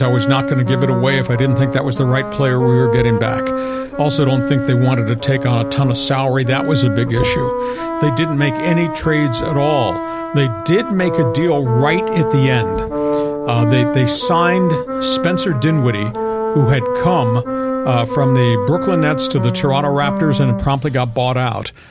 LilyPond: \new Staff \with { instrumentName = "bassoon" } { \time 4/4 \tempo 4 = 93 cis'4 fis4 cis4 gis4 | ais4 c'4 cis'2 | cis2 cis'4 b4 | e'4 dis'4 e'2~ |
e'4 e4 a2 | d4 d'4 b4 c'4 | gis4 a4 b4 c'4 | b4 c'4 fis4 g4 | }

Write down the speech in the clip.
I was not going to give it away if I didn't think that was the right player we were getting back. Also, don't think they wanted to take on a ton of salary. That was a big issue. They didn't make any trades at all. They did make a deal right at the end. Uh, they, they signed Spencer Dinwiddie, who had come uh, from the Brooklyn Nets to the Toronto Raptors and promptly got bought out.